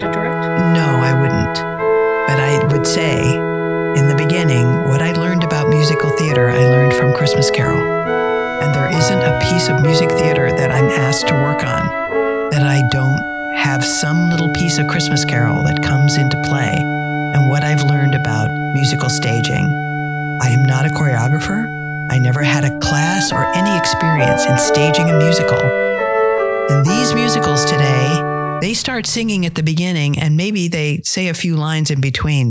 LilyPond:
<<
  \new Staff \with { instrumentName = "trumpet" } { \time 4/4 \tempo 4 = 67 b'2 c''4 b'4~ | b'2 cis''4 dis''4 | e''4 fis''2 e''4~ | e''2 fis''2~ |
fis''1~ | fis''1~ | fis''4. g''8 a''4 g''8 fis''8 | e''2 d''2 | }
  \new Staff \with { instrumentName = "horn" } { \time 4/4 gis'2 a'4 gis'4~ | gis'2 a'8 gis'8 fis'4 | gis'4 a'8 b'16 cis''16 b'8 fis'8 gis'4 | a'1~ |
a'1~ | a'1~ | a'2. d''4~ | d''4 cis''4 a'2 | }
  \new Staff \with { instrumentName = "trombone" } { \time 4/4 e'1~ | e'2. b4~ | b8 e'4. dis'4 b4 | cis'8 d'8 e'8 cis'8 d'2~ |
d'1~ | d'1~ | d'2 e'4 d'4 | b'4 a'8 g'8 fis'2 | }
  \new Staff \with { instrumentName = "tuba" } { \time 4/4 e2 a4 e4~ | e2 a4 b4 | gis8 e8 b4 b,4 e4 | a8 b8 cis'8 a8 d'2 |
d1~ | d1~ | d4 d'4 cis'4 b8 a8 | g4 a4 d2 | }
>>